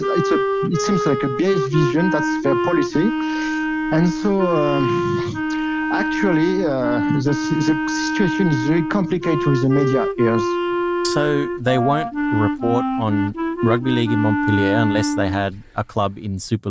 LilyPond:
\new Staff \with { instrumentName = "clarinet" } { \time 4/4 \tempo 4 = 124 g'4. gis'4. g'8 f'8 | dis'4 f'4 dis'2~ | dis'4 f'2 dis'4~ | dis'2 d'4 dis'4~ |
dis'2. f'4 | g'4 f'2. | ais4 d'4 c'4 d'8 e'8 | f'8 dis'8 d'2. | }